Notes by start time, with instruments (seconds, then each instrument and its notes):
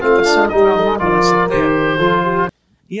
0.00 tuba A3, trombone C4, horn F4, oboe F5
0.24 trombone D4
0.48 tuba G3, trombone D#4, horn G4, oboe D#5
0.75 horn A4
0.99 tuba F3, trombone F4, horn A#4, oboe D5
1.49 tuba D#3, trombone G4, oboe C5
1.97 tuba F3, trombone F4, horn A4
2.23 horn G4